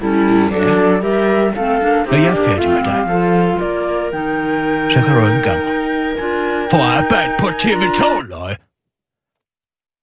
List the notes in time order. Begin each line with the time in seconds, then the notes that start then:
0.00 G3 C#4 E4 A4
0.50 F#3 D4 A4 D5
1.00 G3 G4 A#4 E5
1.54 A3 C4 A4 F5
1.80 A#3 D4
2.04 C4 D#4 G4 E5
2.31 A#3 D4 D5
2.56 A3 C4 F4 F5
2.83 G3 G4
3.05 F3 F4 A4
3.59 A#3 A#4 D5
4.11 D#3 D#4 G5
5.63 D#4
6.15 D4 F4 G#5
6.66 D#4 G5
7.45 G#5
7.70 D4 F4 A#5